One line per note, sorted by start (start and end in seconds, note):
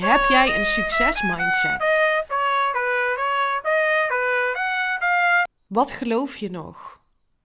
0.01 0.45 C#5
0.45 0.91 D#5
0.91 1.14 E5
1.14 1.37 G#5
1.38 1.79 F#5
1.79 2.25 D#5
2.29 2.74 C#5
2.74 3.16 B4
3.16 3.62 C#5
3.64 4.10 D#5
4.10 4.54 B4
4.54 5.00 F#5
5.00 5.45 F5